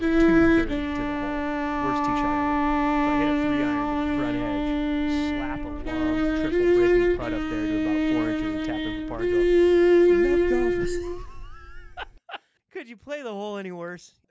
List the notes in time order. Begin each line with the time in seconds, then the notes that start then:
0.00 E4
0.68 D4
5.85 D#4
6.51 F4
7.21 D#4
9.18 F4